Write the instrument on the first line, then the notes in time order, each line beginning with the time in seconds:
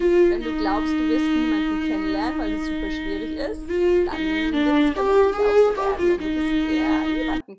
viola
0.00 F4
0.40 D#4
3.68 F4
4.12 D#4
4.53 D4
4.95 G4
5.33 G#4
5.76 G4
5.98 F4
6.19 D#4